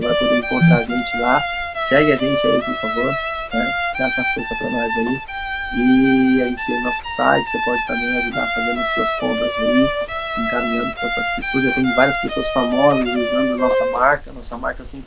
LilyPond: \new Staff \with { instrumentName = "violin" } { \time 4/4 \tempo 4 = 137 d''4 g''4 f''2 | e''4 d''4 e''2 | f''4 g''4 a''2 | g''2. a''4 |
ais''4 a''4 g''4 f''4 | e''4 d''2 e''4~ | e''4 f''4 g''4 f''4 | dis''4 d''8 dis''16 f''16 d''4 c''4 | }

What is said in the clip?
vai poder encontrar a gente lá. Segue a gente aí, por favor. Né? Dá essa força para nós aí. E a gente tem nosso site. Você pode também ajudar fazendo suas compras aí, encaminhando para outras pessoas. Já tem várias pessoas famosas usando a nossa marca. Nossa marca assim